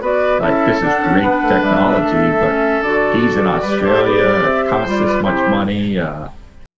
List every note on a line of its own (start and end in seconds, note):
0.00 0.40 B3
0.00 0.40 F#4
0.00 0.41 B4
0.00 0.39 D5
0.39 0.81 C#4
0.39 0.80 E4
0.39 1.22 A4
0.39 0.79 E5
0.81 1.01 D4
0.81 2.43 D4
0.81 1.63 F#5
1.01 1.21 C#4
1.22 1.42 B3
1.22 2.02 B4
1.42 1.61 A3
1.61 2.01 G3
1.61 2.82 E5
2.01 2.81 A3
2.01 3.61 A4
2.43 2.83 C#4
2.81 3.61 D3
2.81 3.65 F#4
2.81 4.43 D5
3.61 3.83 G3
3.61 4.86 G4
3.61 3.81 B4
3.83 4.04 A3
3.83 4.04 C5
4.04 4.22 B3
4.04 4.65 D5
4.22 4.40 G3
4.40 4.80 C4
4.40 4.84 E5
4.66 5.06 C5
4.86 5.23 G3
4.86 5.25 F4
4.86 5.23 D5
5.06 5.23 B4
5.23 5.63 C3
5.23 5.66 E4
5.23 5.64 G4
5.23 5.63 C5